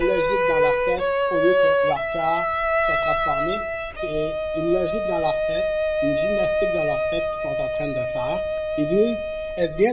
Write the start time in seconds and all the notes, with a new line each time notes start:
0.00 B4
0.98 C#5
1.96 E5
3.96 D#5